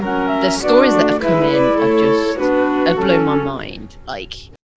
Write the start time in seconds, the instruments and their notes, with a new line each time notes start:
0.00 double bass F#3, clarinet C#4, violin A#4, flute F#5
0.27 flute E5
0.62 double bass B3, clarinet D4, violin F#4, flute D5
0.91 double bass A3
1.19 double bass G#3, clarinet E4, violin B4, flute E5
1.52 flute D5
1.76 double bass A3, violin A4, flute C#5
2.36 double bass B3, clarinet D4, violin F#4, flute B4
2.95 double bass F#3, clarinet C#4, flute A4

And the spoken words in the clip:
the stories that have come in have just have blown my mind. Like